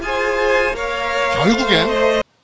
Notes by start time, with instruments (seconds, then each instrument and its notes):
0.00 cello F4, viola G#4, violin C5 G#5
0.72 cello A#3, viola A#4, violin C#5 F5
1.48 cello A3, viola C5, violin C5
1.87 violin D#5